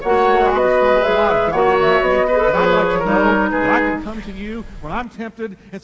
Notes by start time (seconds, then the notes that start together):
0.00 A#3 F#4 C#5 F#5
0.53 B3 B4 D#5
1.01 G#3 G#4 E5
1.51 A#3 F#4 C#5 F#5
1.81 E5
2.01 B3 D#5
2.26 G#4 B4
2.38 A4
2.52 F3 G#4 C#5
2.99 G3 D#4 A#4
3.49 G#3 G#4 B4